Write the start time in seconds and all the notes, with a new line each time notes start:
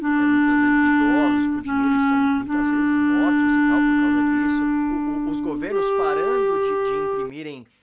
0.00 D4
1.64 C#4
2.45 D4
5.68 G4